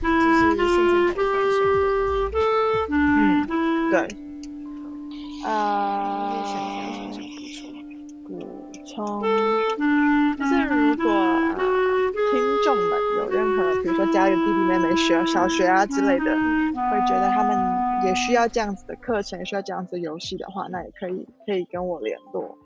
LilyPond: \new Staff \with { instrumentName = "clarinet" } { \time 4/4 \tempo 4 = 104 e'4 f'4 g'2 | a'4 d'4 e'4 d'4~ | d'1~ | d'1 |
a'4 d'4 cis'8 d'8 e'4 | fis'4 gis'2 fis'4 | e'2.~ e'8 cis'8 | dis'4 b2. | }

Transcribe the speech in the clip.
就是性侵害的发生，对吧？嗯，对。好。啊。想想补充。补充，就是如果呃听众们有任何，比如说家里弟弟妹妹学小学啊之类的，嗯，会觉得他们也需要这样子的课程，需要这样子游戏的话，那也可以可以跟我联络。